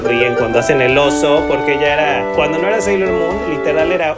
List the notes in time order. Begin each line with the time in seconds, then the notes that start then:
0.00 B3 G4 D5 G5
0.51 C#4 E4 E5
1.01 D4 A4 F#5
2.00 G3 B4 E5
3.01 A3 C#4 A4
3.50 G4